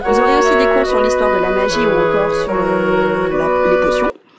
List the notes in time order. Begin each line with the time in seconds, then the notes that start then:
0.00 A#3 F#4 C#5 F#5
0.43 E5
0.83 B3 B4 D#5
1.68 E3 G#4 C#5
2.47 F#3 F#4 A#4
3.29 B3 B4 D5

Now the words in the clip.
Vous aurez aussi des cours sur l'histoire de la magie ou encore sur euh, la- les potions.